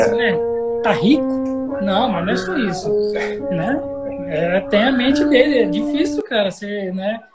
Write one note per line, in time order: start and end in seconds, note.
0.00 1.11 A#3
1.11 1.68 C4
1.68 2.25 C#4
2.28 2.82 F#3
2.82 3.39 G#3
3.39 5.09 C#4
5.10 6.21 D4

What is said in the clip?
assim, né? Tá rico? Não, mas não é só isso, né? É, tem a mente dele, é difícil, cara, você, né?